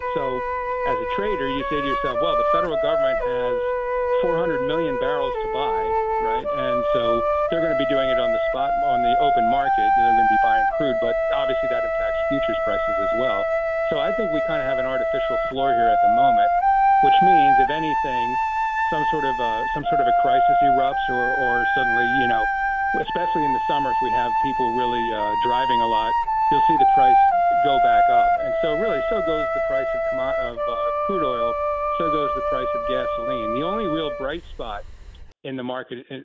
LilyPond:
\new Staff \with { instrumentName = "flute" } { \time 4/4 \tempo 4 = 56 b'4. cis''8 d''8 e''8 b'4~ | b'4 a'4 d''4 e''4 | f''4 g''4 e''2~ | e''2~ e''8 f''4 g''8~ |
g''8 a''2 f''4 g''8~ | g''4. a''2 ais''8~ | ais''8 a''8 g''8 f''4 e''4.~ | e''8 d''2.~ d''8 | }